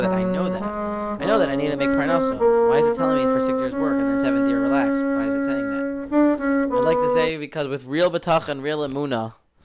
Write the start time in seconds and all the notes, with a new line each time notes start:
0.00 F#3
0.59 G#3
1.17 C#3
1.76 C#4
2.06 C4
2.39 A#3
2.95 C4
3.70 C#4
6.10 D4
6.38 C#4
6.69 B3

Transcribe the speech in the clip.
that? I know that. I know that I need to make parnasa. Why is it telling me for six years work and then seventh year relax? Why is it saying that? I'd like to say because with real betach and real emuna,